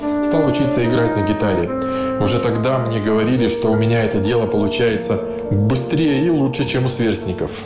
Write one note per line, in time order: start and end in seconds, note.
0.00 0.81 D4
0.81 1.64 D#4
1.65 2.48 C4
2.51 3.34 G#3
3.34 7.49 A#3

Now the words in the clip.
Стал учиться играть на гитаре. Уже тогда мне говорили, что у меня это дело получается быстрее и лучше, чем у сверстников.